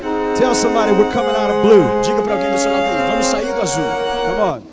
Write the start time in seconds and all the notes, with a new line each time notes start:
0.00 C4 D#4 G#4 F#5
1.11 G#3 G#4 C5
2.27 C#4 C#5 F5
2.85 C4
3.39 A#3 A#4 F#5